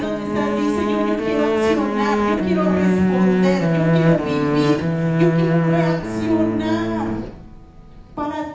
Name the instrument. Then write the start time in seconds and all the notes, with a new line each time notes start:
cello
0.00 G#3
1.18 A3
1.77 G#3
2.40 F#3
3.60 E3
4.18 D3
4.81 E3
6.01 A2